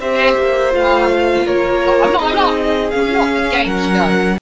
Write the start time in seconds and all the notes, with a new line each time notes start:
0.00 C4 G4 C5 E5
0.37 A#3
0.71 A3 F4 F5
1.45 A#3 A#4 C#5
2.16 C4 D#4 G#4 D#5
2.90 C#4 F5
3.62 F#3 A#4 F#5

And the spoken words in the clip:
if um, I'm not, I'm not, I'm not against you know